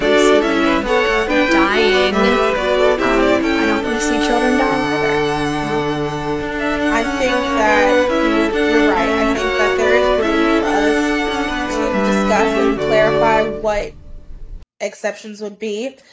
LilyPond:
<<
  \new Staff \with { instrumentName = "violin" } { \time 4/4 \tempo 4 = 141 d''4 e''4 fis''4 g''4 | fis''4 e''4 d''4 e''8 d''8 | g''4 fis''2.~ | fis''2.~ fis''8 e''8 |
fis''2 g''8 fis''8 e''4 | fis''4 e''4 fis''4 d''4 | e''4 fis''2. | e''2 d''2 | }
  \new Staff \with { instrumentName = "violin" } { \time 4/4 a'4. b'8 cis''4 b'4 | a'8 d''8 b'4. a'8 g'4 | a'1~ | a'1~ |
a'4 cis''4 b'4. a'8~ | a'2 cis''4 b'4 | a'2. b'4~ | b'4 a'8 g'8 fis'2 | }
  \new Staff \with { instrumentName = "viola" } { \time 4/4 fis'4 e'4 a'4 d'8 e'8 | fis'4 g'4 fis'4 e'4~ | e'4 d'2.~ | d'1~ |
d'4 cis'4 d'4 e'4 | d'4 cis'4 fis'2 | e'4 d'2.~ | d'4 cis'4 a2 | }
  \new Staff \with { instrumentName = "cello" } { \time 4/4 d'4 cis'4 b8 a8 b8 cis'8 | d'8 b8 g8 a8 b4 c'4 | cis'4 d'2 d4~ | d2. d'4~ |
d'8 cis'8 b8 ais8 b4 cis'4 | d'4 a4 ais4 b4 | cis'4 d'4. cis'8 b8 a8 | g4 a4 d2 | }
>>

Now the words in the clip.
want to see women dying. Um I don't want to see children dying either. Yeah. I think that you you're right. I think that there is room for us to discuss and clarify what exceptions would be.